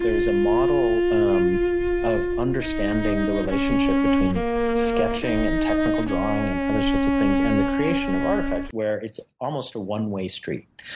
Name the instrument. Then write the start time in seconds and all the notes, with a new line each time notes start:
viola
0.00 F4
2.59 D#4
3.49 C#4
4.34 A#3
5.23 D#4
6.06 C#4